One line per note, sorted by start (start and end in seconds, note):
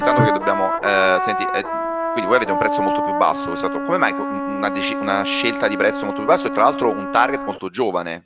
0.00 0.40 D4
0.40 0.81 E4
0.83 1.64 F#4
1.64 2.45 E4
2.45 3.27 D4
3.28 7.58 C#4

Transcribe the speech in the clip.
tanto perché dobbiamo, eh, senti, eh, quindi voi avete un prezzo molto più basso, come mai una, una, scelta di prezzo molto più basso e tra l'altro un target molto giovane,